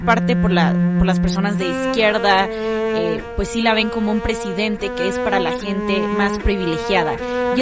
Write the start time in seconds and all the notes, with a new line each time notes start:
0.01 F3
1.59 C4
2.00 A#3
2.39 A3
3.20 A#3
4.80 B3
5.60 G#3
6.41 A#3
7.19 B3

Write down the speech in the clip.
parte por la por las personas de izquierda, eh, pues sí la ven como un presidente que es para la gente más privilegiada. Y